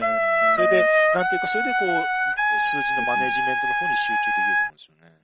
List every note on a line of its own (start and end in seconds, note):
0.00 0.57 E5
0.57 1.16 D#5
1.18 2.36 F#5
2.36 4.70 G#5